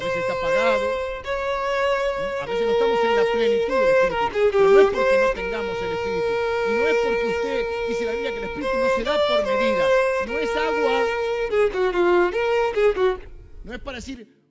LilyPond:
\new Staff \with { instrumentName = "violin" } { \time 4/4 \tempo 4 = 146 c''2. cis''4~ | cis''2 ais'2~ | ais'4 c''4 ais'8 gis'8 g'4 | c''4 ais'2.~ |
ais'1~ | ais'4 c''4 d''4 c''4~ | c''4 ais'2. | gis'8 fis'8 f'4 ais'4 gis'8 fis'8 | }